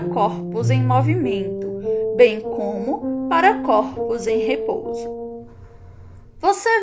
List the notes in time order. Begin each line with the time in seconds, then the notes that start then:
0.00 F3
0.60 A#2
1.22 G3
1.82 A3
2.43 A#3
3.01 C4
3.96 A#3
4.25 A3
4.83 A#3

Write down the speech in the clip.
corpos em movimento, bem como para corpos em repouso. Você